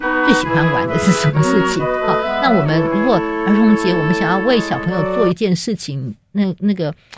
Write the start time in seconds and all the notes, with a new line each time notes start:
0.00 B3 D#4 F#4 B4
0.44 E3 E4 G#4
0.86 G#4 B4 E5
1.32 F#3 F#4 A#4 C#5
1.78 B3 B4 D#5
2.01 A3
2.21 G#3 B3 E5
2.44 F#3
2.65 E3 E4 A4 C#5
2.89 G#4
3.10 A3 A4
4.44 G#3
4.88 F#3 F#4 D5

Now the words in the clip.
最喜欢玩的是什么事情？好，那我们如果儿童节，我们想要为小朋友做一件事情，那那个